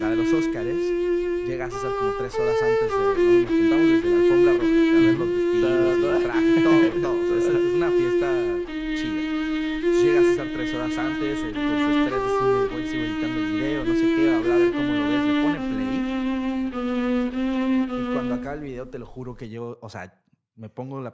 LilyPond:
\new Staff \with { instrumentName = "viola" } { \time 4/4 \tempo 4 = 104 e'4 f'2 g'4 | a'4 g'8 f'8 e'4 f'4 | e'4 f'2 e'4 | f'2. dis'4~ |
dis'4 f'4 dis'2 | d'4 g'4 dis'2 | e'4 f'8 d'4. c'4~ | c'4 b4 c'4 b4 | }